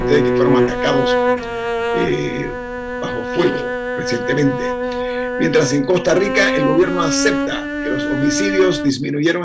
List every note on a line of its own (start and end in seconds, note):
0.00 0.68 B2
0.68 1.38 B3
1.38 2.08 A#3
2.10 6.11 B3
6.12 6.82 C4
6.83 7.49 C#4
7.49 8.89 D4